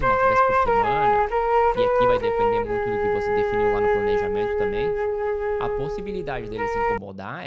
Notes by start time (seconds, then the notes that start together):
0.01 C5
0.66 A#4
0.83 G#4
1.30 A#4
1.75 B4
2.21 A#4
2.64 G#4
6.56 A#4